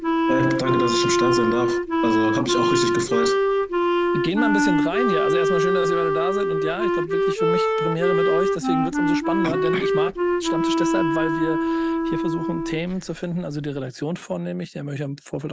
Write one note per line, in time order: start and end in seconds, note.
0.00 0.61 E4
0.62 1.85 F4
1.86 2.45 E4
2.45 3.06 F4
3.07 3.68 G4
3.69 4.30 F4
4.32 4.91 D4
4.91 6.75 G4
6.76 7.06 F4
7.07 7.36 G4
7.36 7.97 A4
7.98 8.59 G4
8.59 8.89 C4
8.90 9.21 D4
9.21 9.50 E4
9.50 9.79 F#4
9.79 10.10 G4
10.15 10.41 F4
10.41 12.86 E4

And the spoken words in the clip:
Danke, dass ich am Start sein darf. Also habe ich auch richtig gefreut. Wir gehen mal ein bisschen rein hier. Also erstmal schön, dass ihr beide da seid. Und ja, ich glaube wirklich für mich Premiere mit euch. Deswegen wird es umso spannender, denn ich mag Stammtisch deshalb, weil wir hier versuchen, Themen zu finden, also die Redaktion vornehmlich, die haben wir euch im Vorfeld